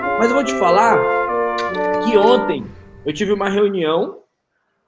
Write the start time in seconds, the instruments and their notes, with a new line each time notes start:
0.00 tuba C#4, trombone F4, horn G#4, trumpet F5
0.22 horn A#4
0.42 tuba C4, trombone G4, horn C5, trumpet E5
0.64 tuba A#3
0.86 tuba A3, trombone F4, trumpet F5
1.27 tuba A#3, horn A#4, trumpet D5
1.68 tuba F#3, trombone D4, horn A4
2.11 tuba G3, horn G4, trumpet A#4